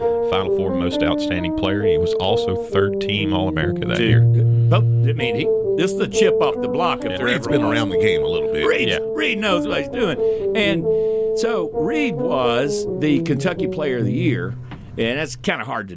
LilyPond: \new Staff \with { instrumentName = "tuba" } { \time 4/4 \tempo 4 = 133 ais4 g8 c'8 d'4 dis'4 | a4 ais4 g4 dis4 | f4 ais,2~ ais,8 ais8 | a8 g4 a4 b4 cis'8~ |
cis'8 d'4 a2~ a8~ | a4 d'8 cis'8 b8 a8 g8 e8 | a2 ais4 b8 ais8 | gis8 fis8 e8 cis8 fis4 b,4 | }